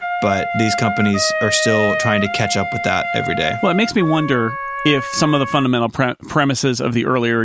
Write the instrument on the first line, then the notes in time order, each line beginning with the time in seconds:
trumpet
0.00 F5
1.13 D#5
2.24 F5
3.98 C#5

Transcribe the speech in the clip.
but these companies are still trying to catch up with that every day. Well, it makes me wonder if some of the fundamental pre- premises of the earlier